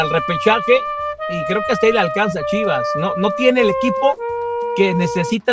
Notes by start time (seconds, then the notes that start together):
0.00 D5
1.18 D#5
2.37 D5
3.55 C5
4.16 A#4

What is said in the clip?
el repechaje y creo que hasta ahí le alcanza Chivas. No, no tiene el equipo que necesita